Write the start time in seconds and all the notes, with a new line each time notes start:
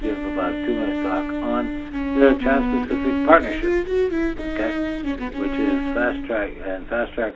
0.00 D4
1.92 C#4
2.40 B3
2.89 C#4
3.40 D#4
3.61 F4
3.86 F#4
4.10 E4
4.38 D#4
5.04 C#4
5.18 B3
5.33 C#4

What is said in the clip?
give about a two-minute talk on the Trans-Pacific Partnership, okay, which is fast track and fast track